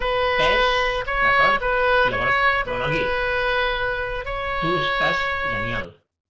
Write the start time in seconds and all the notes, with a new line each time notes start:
0.00 B4
1.06 C#5
1.60 B4
2.11 C#5
2.66 B4
4.25 C#5